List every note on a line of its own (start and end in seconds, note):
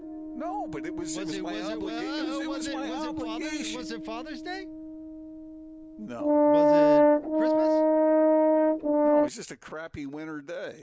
0.00 6.18 D#4
6.18 7.22 D4
7.23 8.78 D#4
8.83 9.28 D4